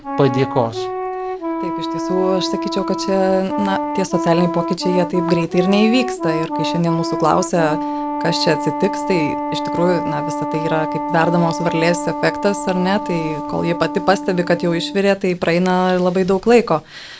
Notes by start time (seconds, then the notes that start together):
0.00 C#4
0.70 F#4
1.37 E4
3.45 D4
4.07 E4
4.77 D4
5.10 E4
5.48 F#4
6.15 E4
6.47 D4
6.81 E4
7.50 D4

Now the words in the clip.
padėkos. Taip, iš tiesų, aš sakyčiau, kad čia, na, tie socialiniai pokyčiai, jie taip greitai ir neįvyksta. Ir kai šiandien mūsų klausia, kas čia atsitiks, tai iš tikrųjų, na, visa tai yra kaip verdamos varlės efektas, ar ne, tai kol jie pati pastebi, kad jau išvirė, tai praeina labai daug laiko.